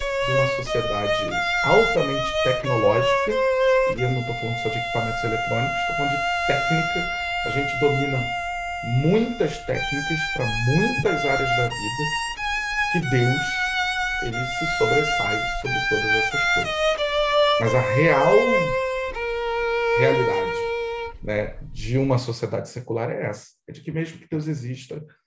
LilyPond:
\new Staff \with { instrumentName = "violin" } { \time 4/4 \tempo 4 = 91 cis''4 dis''4 f''4 dis''4 | cis''4 c''4 f''2~ | f''1~ | f''2~ f''8. g''4 gis''16~ |
gis''8. f''4 ais''4 gis''4 fis''16~ | fis''4.~ fis''16 f''2 g''16~ | g''8. f''8 dis''8 d''4 c''4~ c''16~ | c''4 ais'2. | }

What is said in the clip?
de uma sociedade altamente tecnológica, e eu não estou falando só de equipamentos eletrônicos, estou falando de técnica, a gente domina muitas técnicas para muitas áreas da vida, que Deus ele se sobressai sobre todas essas coisas. Mas a real realidade né, de uma sociedade secular é essa: é de que mesmo que Deus exista,